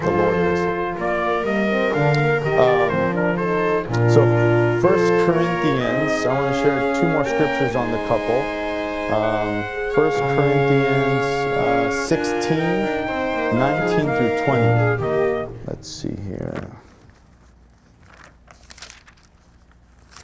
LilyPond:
<<
  \new Staff \with { instrumentName = "trumpet" } { \time 4/4 \tempo 4 = 124 c''2 d''4 dis''4 | f''4 dis''8 d''8 c''8 ais'8 c''4 | ais'2 c''4 cis''4 | dis''4 f''2 g''4 |
gis''2. fis''4~ | fis''8 f''2.~ f''8~ | f''4 gis''4 g''2 | f''8. gis''16 f''2 dis''4 | }
  \new Staff \with { instrumentName = "viola" } { \time 4/4 a'2 ais'2~ | ais'2. a'4 | f'2 a'4 ais'4 | gis'2. ais'4 |
c''1~ | c''8 cis''2.~ cis''8~ | cis''4 ais'2 c''4~ | c''8 gis'8 ais'4. gis'8 g'4 | }
  \new Staff \with { instrumentName = "horn" } { \time 4/4 f'2. ais8 c'8 | d'8 ais8 g'4 c'8 d'8 dis'4 | d'2 f'2 | dis'4 cis'2. |
dis'1 | gis'1~ | gis'4 f'4 dis'2~ | dis'2 d'4 ais4 | }
  \new Staff \with { instrumentName = "double bass" } { \time 4/4 f2 ais4 g4 | d4 dis4 f2 | ais,2 f4 ais4 | c'4 cis'2 ais4 |
gis1~ | gis4 cis2. | cis'4 d'4 dis'8 d'8 c'8 ais8 | gis8 f8 ais4 ais,4 dis4 | }
>>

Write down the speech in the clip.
the Lord is. Um, so, First Corinthians, I want to share two more scriptures on the couple. Um, 1 Corinthians uh, 16, 19 through 20. Let's see here.